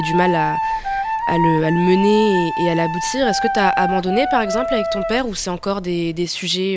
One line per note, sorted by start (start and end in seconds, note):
0.00 0.81 A5
0.83 1.03 G5
1.03 1.20 A5
1.20 1.60 A#5
1.61 3.21 A5
3.21 4.01 G5
4.04 4.42 F#5
4.42 5.22 E5